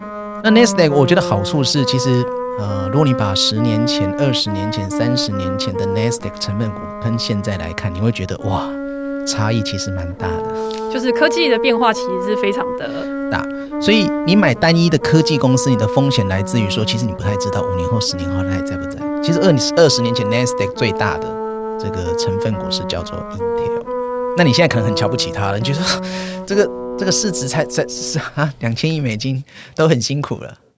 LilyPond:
\new Staff \with { instrumentName = "bassoon" } { \time 4/4 \tempo 4 = 68 gis8 g8 f4 b4 c'4 | d'4 dis'8 d'8 c'8 ais8 gis4~ | gis4. cis'2 a8~ | a8 ais4 b4 cis'4 d'8~ |
d'8 gis8 ais8 b4 fis4 b8~ | b8 cis'4 d'4 b4 a8~ | a4 ais8 fis8 gis8 ais8 b4 | e4 fis4 b,2 | }